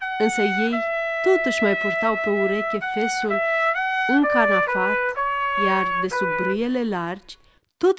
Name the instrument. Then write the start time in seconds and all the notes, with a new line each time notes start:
trumpet
0.00 F#5
0.71 E5
2.81 F#5
3.29 E5
3.74 F#5
4.22 D5
4.67 B4
5.15 C#5
6.11 B4